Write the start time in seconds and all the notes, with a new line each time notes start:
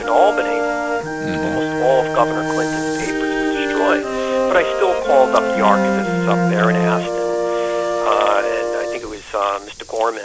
0.00 A#3 D4 A#4 F5
1.02 D#3 D#4 G5
3.04 D#4 G4
3.54 D4
4.02 C4 C5 D#5
4.58 A#3
5.02 A3 C4 F5
5.54 G3
6.02 F3 F4 A#4
6.54 A4 D#5
7.02 A#3 A#4 D5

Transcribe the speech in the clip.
in Albany, mm-hmm. almost all of Governor Clinton's papers were destroyed. But I still called up the archivists up there and asked, and uh, and I think it was uh, Mr. Gorman,